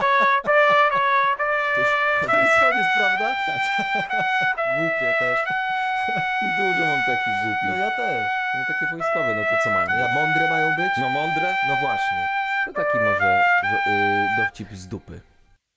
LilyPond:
\new Staff \with { instrumentName = "trumpet" } { \time 4/4 \tempo 4 = 132 cis''4 d''4 cis''4 d''4~ | d''4 e''4 fis''4 g''4~ | g''4 fis''4 e''2 | fis''1~ |
fis''2.~ fis''8. e''16~ | e''4.~ e''16 fis''2 g''16~ | g''1 | d''4 f''4 g''2 | }